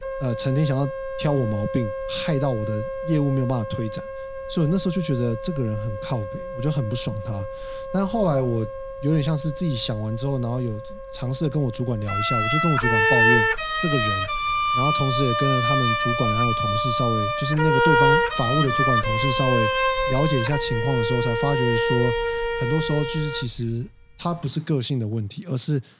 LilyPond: \new Staff \with { instrumentName = "oboe" } { \time 4/4 \tempo 4 = 82 c''1~ | c''1~ | c''1~ | c''1~ |
c''8 e''4 a'4 dis''4 d''8~ | d''1 | ais'4 dis''8 d''8 c''2 | ais'1 | }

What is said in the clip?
呃成天想要挑我毛病，害到我的业务没有办法推展？所以我那时候就觉得这个人很靠北，我就很不爽他。但后来我。有点像是自己想完之后，然后有尝试跟我主管聊一下，我就跟我主管抱怨这个人，然后同时也跟着他们主管还有同事稍微，就是那个对方法务的主管同事稍微了解一下情况的时候，才发觉说，很多时候就是其实他不是个性的问题，而是